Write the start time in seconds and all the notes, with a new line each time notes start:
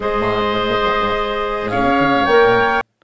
0.00 G#3 G#4 C5 D#5
1.69 C#4 C#5 F5
2.25 A#3 A#4 G5